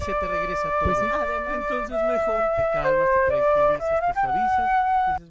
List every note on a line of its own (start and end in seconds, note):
0.00 1.89 D5
1.90 2.83 E5
2.83 3.30 C5
3.30 3.77 D5
3.79 4.00 E5
4.00 4.12 F5
4.15 4.26 G5
4.26 5.18 F#5